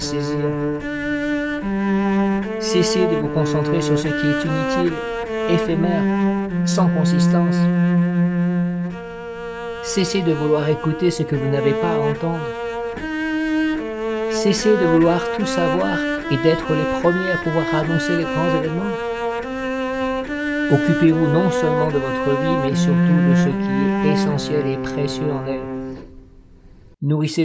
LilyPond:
\new Staff \with { instrumentName = "cello" } { \time 4/4 \tempo 4 = 74 d4 d'4 g4 a4 | d4 d'8 c'8 ais8 a8 g4 | f2. ais4~ | ais2 a4 ais4 |
dis'4 a4 b8 ais8 c'8 d'8 | e'8 c'8 f'8 e'8 d'8 c'8 ais4 | c'4 d'4 b4 c'4 | f4 g4 c2 | }